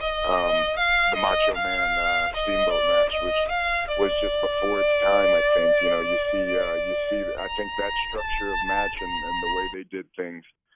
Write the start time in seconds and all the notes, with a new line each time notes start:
0.00 D#5
0.77 F5
1.14 D#5
1.54 F5
2.33 D#5
2.70 D5
3.10 D#5
3.49 F5
3.87 D5
7.37 A#5
8.17 A5
8.97 A#5